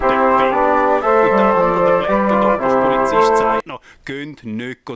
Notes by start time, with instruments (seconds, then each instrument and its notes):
0.00 bassoon C4, trombone E4, saxophone G4, flute C5
0.51 bassoon B3, trombone D4, flute D5
1.01 bassoon A3, trombone A4, saxophone C5, flute E5
1.30 bassoon G3
1.54 bassoon F3, flute D5
2.06 bassoon G3, trombone G4, saxophone B4
2.31 trombone F4
2.57 bassoon C3, trombone E4, saxophone G4, flute C5
3.10 bassoon A3, saxophone A4